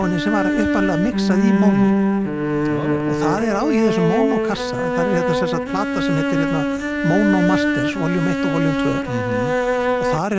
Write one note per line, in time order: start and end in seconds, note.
0.01 1.12 D4
1.12 2.25 G3
2.25 3.38 D3
3.39 4.52 A3
4.56 5.67 B3
5.67 6.79 C#4
6.79 7.92 D4
7.92 9.05 C#4
9.05 10.18 B3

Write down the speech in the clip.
henni sem var uppalega mixað í mono. Já, já. og það er á í þessum monokassa það er hérna sem sagt plata sem heitir hérna Mono Masters, voljum 1 og voljum 2 Mm og þar